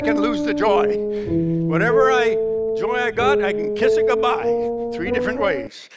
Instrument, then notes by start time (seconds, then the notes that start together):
tuba
0.00 D4
0.63 G#3
1.26 E3
1.87 A3
3.19 G#3
3.79 A3
4.41 A#3
5.06 B3
5.34 C#4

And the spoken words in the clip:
can lose the joy. Whatever I joy I got, I can kiss it goodbye. Three different ways.